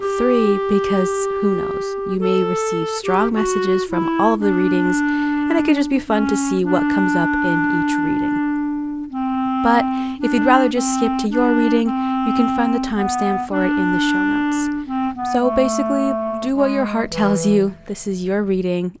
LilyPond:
\new Staff \with { instrumentName = "clarinet" } { \time 4/4 \tempo 4 = 109 g'1 | a'4. g'8 fis'4 e'4 | d'2. cis'4 | d'1~ |
d'8 c'2 d'4 c'8~ | c'8 d'4 c'2 b8~ | b8 d'2~ d'8 c'8 b8 | a2 gis4 e4 | }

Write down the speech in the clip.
three because who knows, you may receive strong messages from all of the readings, and it could just be fun to see what comes up in each reading. But if you'd rather just skip to your reading, you can find the timestamp for it in the show notes. So basically, do what your heart tells you. This is your reading,